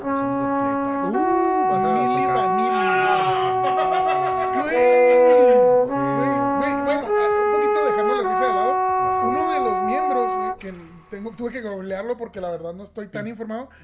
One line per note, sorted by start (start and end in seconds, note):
0.00 1.13 C#4
1.13 4.66 F#4
4.70 5.87 B3
5.87 7.04 C#4
7.05 8.22 G#4
8.22 10.58 F#4